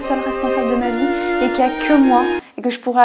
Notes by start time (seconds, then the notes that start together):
0.00 C4 G4 C5 D#5
0.80 D4 F4 A#4 F5
1.61 D#4 G5
2.02 F4 G#5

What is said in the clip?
seule responsable de ma vie et qu'il n'y a que moi et que je pourrais